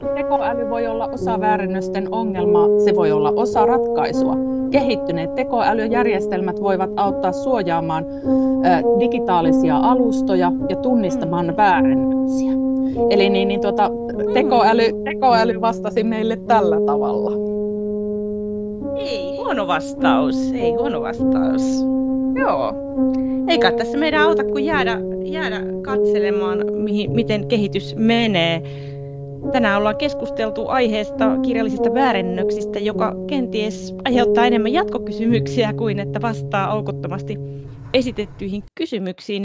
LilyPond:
\new Staff \with { instrumentName = "tuba" } { \time 4/4 \tempo 4 = 51 cis'4 fis4 gis4 ais8 c'8 | cis'4 gis4 cis'4 c'8 ais8 | c'4 cis'4 c'4 ais4 | gis4 fis4 gis2 |
cis'4 c'8 ais8 c'4 cis'8 c'8 | ais8 gis8 fis4 gis4 cis4~ | cis4 cis'4. c'8 ais8 gis8 | fis4 gis4 cis2 | }